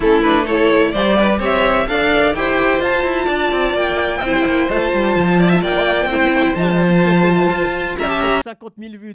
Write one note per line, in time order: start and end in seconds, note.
0.00 0.94 A3
0.00 0.24 C#4
0.00 0.44 E4
0.00 0.22 A4
0.22 0.47 D4
0.22 0.46 B4
0.44 0.94 E4
0.44 0.91 A4
0.44 0.91 C#5
0.91 1.39 G3
0.91 1.87 G4
0.91 1.17 C5
0.91 1.38 D5
1.17 1.39 B4
1.39 1.86 C4
1.39 1.86 C#5
1.39 1.87 E5
1.87 2.34 D4
1.87 2.34 A4
1.87 2.36 D5
1.87 2.34 F5
2.34 2.80 E4
2.34 2.80 G4
2.34 3.25 C5
2.34 2.81 G5
2.80 4.20 F4
2.80 3.03 F4
2.80 3.76 A5
3.03 3.27 E4
3.25 3.52 D4
3.25 4.19 D5
3.52 3.73 C4
3.73 4.20 A#3
3.73 4.70 G5
4.21 4.44 C4
4.21 4.69 E4
4.21 5.39 C5
4.45 4.69 A#3
4.69 4.92 A3
4.69 6.10 F4
4.69 5.63 A5
4.93 5.15 G3
5.15 5.62 F3
5.39 5.49 D5
5.49 5.60 E5
5.61 6.05 A#3
5.61 6.08 D5
5.61 6.54 G5
6.05 6.52 C4
6.05 6.56 E4
6.05 7.97 C5
6.54 7.49 F3
6.54 8.06 F4
6.54 7.95 A5
7.50 7.97 F4
7.98 8.42 C#4
7.98 8.42 E5
7.98 8.09 A#5
8.06 8.42 G4
8.06 8.20 A5
8.20 8.42 A#5